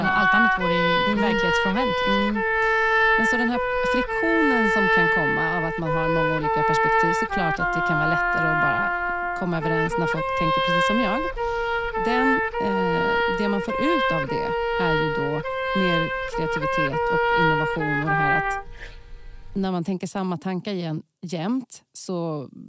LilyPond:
\new Staff \with { instrumentName = "oboe" } { \time 4/4 \tempo 4 = 103 fis'4 b'4 ais'4 b'4 | a'2 b'4 a'4~ | a'2 b'4 a'4~ | a'8 g'8 f'2.~ |
f'8 a'8 ais'8 c''2 ais'8~ | ais'8 a'4 ais'2 c''8~ | c''8 ais'2 c''4. | ais'8 c''8 ais'4. gis'8 g'4 | }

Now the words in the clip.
Allt annat vore ju mm. verklighetsfrånvänt. Liksom. Mm. Men så den här friktionen som kan komma av att man har många olika perspektiv, såklart att det kan vara lättare att bara komma överens när folk tänker precis som jag. Den, eh, det man får ut av det är ju då mer kreativitet och innovation och det här att när man tänker samma tankar igen, jämt så